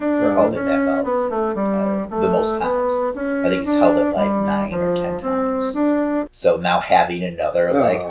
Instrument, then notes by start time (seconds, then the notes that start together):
bassoon
0.00 D4
0.54 C#4
1.04 B3
1.30 A3
1.54 G3
2.10 A3
2.61 B3
3.14 C#4
3.64 D4
4.16 G3
4.71 F3
5.21 C4
5.73 D4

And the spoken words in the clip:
for Uh-huh. holding that belt uh, the most times. I think he's held it like nine or ten times. So now having another like Oh.